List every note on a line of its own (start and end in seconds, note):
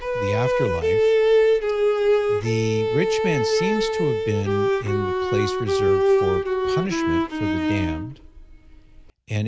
0.00 0.81 B4
0.81 1.61 A4
1.61 2.42 G#4
2.44 4.44 A4
4.44 4.85 G4
4.86 5.65 F#4
5.65 6.45 G4
6.45 6.86 F#4
6.90 7.29 E4
7.29 8.10 D#4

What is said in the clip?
the afterlife. The rich man seems to have been in the place reserved for punishment for the damned. And